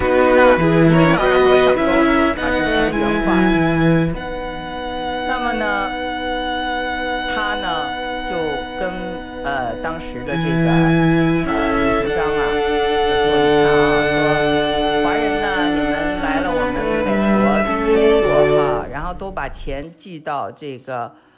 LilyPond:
<<
  \new Staff \with { instrumentName = "violin" } { \time 4/4 \tempo 4 = 102 b'4. cis''8 dis''4 e''4 | fis''4 gis''2 fis''4~ | fis''1~ | fis''1~ |
fis''4. gis''2 e''8~ | e''8 fis''2.~ fis''8~ | fis''1~ | fis''4 e''4. d''4. | }
  \new Staff \with { instrumentName = "violin" } { \time 4/4 fis'4 gis'8 ais'8 b'4. ais'8 | b'1~ | b'1~ | b'1~ |
b'2.~ b'8 a'8~ | a'1~ | a'1 | b'2 a'2 | }
  \new Staff \with { instrumentName = "viola" } { \time 4/4 dis'4 e'4 fis'4 e'4 | dis'4 e'2 dis'4~ | dis'1~ | dis'1~ |
dis'4. e'2~ e'8~ | e'8 d'2.~ d'8~ | d'1~ | d'2 cis'4 fis'4 | }
  \new Staff \with { instrumentName = "cello" } { \time 4/4 b4 e4 b4 cis'4 | b8 a8 gis8 fis8 e4 b4~ | b1~ | b1~ |
b4. e2 cis'8~ | cis'8 d'2 d4.~ | d2 d'4. cis'8 | b8 a8 g4 a4 d4 | }
>>